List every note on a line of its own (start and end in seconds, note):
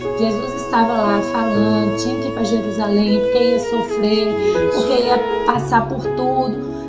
0.00 3.06 C#5
3.07 3.62 B4
3.62 3.89 A#4
3.89 5.00 G#4
5.01 5.56 A#4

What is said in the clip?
Jesus estava lá falando, tinha que ir para Jerusalém porque ia sofrer, porque isso. ia passar por tudo.